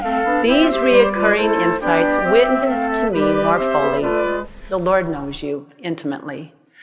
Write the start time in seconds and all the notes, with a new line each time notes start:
0.00 A3 C4 A4 F5
0.24 B3 D4
0.44 C4 E4 G4 E5
0.60 F4
0.70 G4 C5
0.90 G3 D5
1.13 F4 B4
1.36 A3 E4 A4 C5
1.79 B3 D4 G4 D5
2.22 C4 E5
2.66 A3 A4 F5
2.89 E5
3.11 G3 G4 B4 D5
3.56 C4 C5 E5
3.80 B3
3.99 A3 F4 B4 D5
4.23 G#3